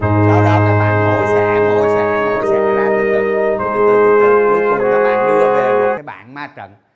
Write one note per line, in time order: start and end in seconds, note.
0.00 1.18 G#2
0.00 4.20 D#4
0.00 2.38 G#4
0.00 1.81 C5
1.18 2.38 G#3
1.82 2.42 C#5
2.40 3.60 G3
2.40 3.60 A#4
2.40 3.58 D#5
3.58 5.98 G#3
3.58 4.78 G#4
3.58 4.78 C5
4.20 4.80 F4
4.78 5.98 F#4
4.78 5.98 G#4
4.78 5.98 C5